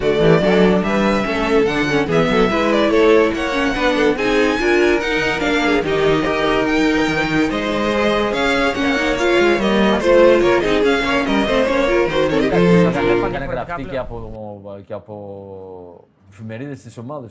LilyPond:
<<
  \new Staff \with { instrumentName = "violin" } { \time 4/4 \tempo 4 = 144 d''2 e''2 | fis''4 e''4. d''8 cis''4 | fis''2 gis''2 | fis''4 f''4 dis''2 |
g''2 dis''2 | f''4 fis''4 f''4 dis''4 | c''4 cis''8 dis''8 f''4 dis''4 | cis''4 c''8 cis''16 dis''16 c''4 ais'4 | }
  \new Staff \with { instrumentName = "violin" } { \time 4/4 fis'8 g'8 a'4 b'4 a'4~ | a'4 gis'8 a'8 b'4 a'4 | cis''4 b'8 a'8 gis'4 ais'4~ | ais'4. gis'8 g'4 ais'4~ |
ais'2 c''2 | cis''1 | c''4 ais'8 gis'4 cis''8 ais'8 c''8~ | c''8 ais'4 a'16 g'16 a'4 f'4 | }
  \new Staff \with { instrumentName = "viola" } { \time 4/4 a4 d'2 cis'4 | d'8 cis'8 b4 e'2~ | e'8 cis'8 d'4 dis'4 f'4 | dis'4 d'4 dis'4 g'4 |
dis'2. gis'4~ | gis'4 cis'8 dis'8 f'4 ais4 | f'4. dis'8 cis'4. c'8 | cis'8 f'8 fis'8 c'8 f'8 dis'8 d'4 | }
  \new Staff \with { instrumentName = "cello" } { \time 4/4 d8 e8 fis4 g4 a4 | d4 e8 fis8 gis4 a4 | ais4 b4 c'4 d'4 | dis'4 ais4 dis4 dis'4~ |
dis'4 dis4 gis2 | cis'4 ais4. gis8 g4 | a4 ais8 c'8 cis'8 ais8 g8 a8 | ais4 dis4 f4 ais,4 | }
>>